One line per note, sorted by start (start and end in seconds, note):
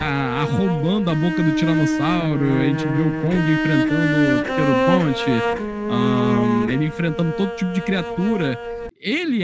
0.00 1.09 A#3
1.09 2.20 D#4
2.20 3.31 D#3
3.34 3.87 D#4
3.87 4.43 D4
4.47 5.01 C4
5.01 5.57 A#3
5.57 6.68 G#3
6.69 8.89 A#3